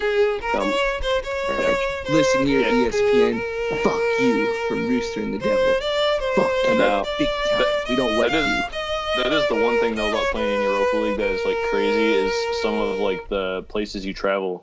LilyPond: \new Staff \with { instrumentName = "violin" } { \time 4/4 \tempo 4 = 145 gis'4 ais'8 cis''4 c''8 cis''4~ | cis''4 c''4 ais'4 gis'4 | ais'1~ | ais'4 c''4 d''4 c''4~ |
c''4 d''2 dis''4 | f''4 dis''4. d''8 ais'4 | dis''8 cis''8 b'2 ais'4~ | ais'1 | }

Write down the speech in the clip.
Come. Garbage. Listen here, Yeah. ESPN. Fuck you from Rooster and the Devil. Fuck No you, doubt. big time. That- we don't like that is- you. that is the one thing though about playing in Europa League that is like crazy is some of like the places you travel.